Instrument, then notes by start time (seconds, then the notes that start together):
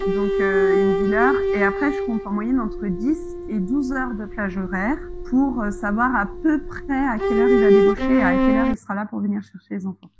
viola
0.00 G4
2.26 F4
7.20 G4
7.98 C4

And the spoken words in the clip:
Donc, euh, il me dit l'heure. Et après, je compte en moyenne entre 10 et 12 heures de plage horaire pour euh, savoir à peu près à quelle heure il va débaucher et à quelle heure il sera là pour venir chercher les enfants.